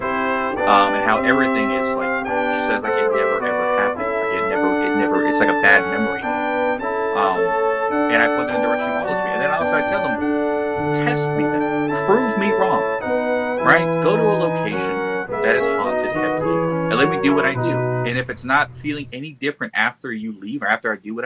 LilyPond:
<<
  \new Staff \with { instrumentName = "trumpet" } { \time 4/4 \tempo 4 = 106 c''4 d''4 e''4. f''8 | g''4 fis''8 e''8 d''4 e''4 | fis''4 a''4 fis''4 g''4 | a''2 fis''4 g''4 |
a''4 g''4 fis''2~ | fis''8 g''8 a''2 fis''4 | gis''2 fis''4 e''4 | dis''4 cis''2 b'4 | }
  \new Staff \with { instrumentName = "horn" } { \time 4/4 g'1~ | g'4 c''4 b'4 a'4~ | a'2. b'4 | a'4 cis''4 d''2~ |
d''2 a'2~ | a'2 cis''4 b'4~ | b'2 ais'4 gis'4 | fis'8 b'4. ais'4 fis'4 | }
  \new Staff \with { instrumentName = "trombone" } { \time 4/4 e'4 d'4 c'2 | d'4 a'8 g'8 fis'4 e'4 | d'2 cis'4 d'4 | e'4 a'2 d'8 e'8 |
fis'4 d'2.~ | d'4 e'2 dis'4 | e'4 dis'4 cis'4 b8 cis'8 | dis'8 fis'8 gis'8 cis'8 fis'8 e'8 dis'4 | }
  \new Staff \with { instrumentName = "tuba" } { \time 4/4 c'4 b4 c'2 | b4 a4 b4 cis'4 | d'2 cis'4 b4 | cis'4 a4 d'4 b4 |
fis4 b8 cis'8 d'4 d4 | d'4 cis'4 a4 b4 | e2 fis4 gis8 ais8 | b8 dis8 e4 fis4 b,4 | }
>>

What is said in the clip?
um, and how everything is like she says like it never ever happened, like it never it never it's like a bad memory now. Um, and I put them in direction all this, and then also I tell them, test me then, prove me wrong, right? Go to a location that is haunted heavily and let me do what I do. And if it's not feeling any different after you leave or after I do what